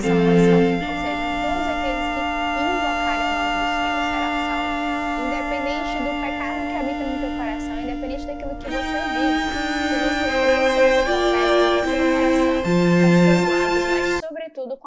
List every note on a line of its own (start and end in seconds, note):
0.00 0.80 F3
0.00 0.79 C4
0.00 0.80 A4
0.00 8.69 F5
0.80 8.68 A#3
0.80 8.66 D4
0.80 10.28 A#4
8.66 11.03 D#4
8.66 9.47 D#4
8.66 12.63 G5
9.52 10.28 D4
10.28 11.07 C4
10.28 11.05 C5
11.05 11.84 A#3
11.05 11.83 F4
11.05 11.84 D5
11.83 12.63 C4
11.83 12.62 E4
11.83 14.20 C5
12.63 13.42 F3
12.63 14.20 F4
12.63 14.20 A5
13.42 14.20 F4